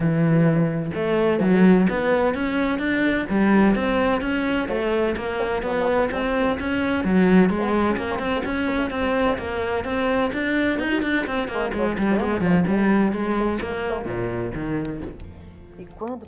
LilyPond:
\new Staff \with { instrumentName = "cello" } { \time 4/4 \tempo 4 = 128 e2 a4 fis4 | b4 cis'4 d'4 g4 | c'4 cis'4 a4 ais4 | b4 c'4 cis'4 fis4 |
gis4 ais8 c'8 cis'4 c'4 | ais4 c'4 d'4 dis'8 d'8 | c'8 ais8 gis8 g8 gis8 f8 g4 | gis4 ais4 ais,4 dis4 | }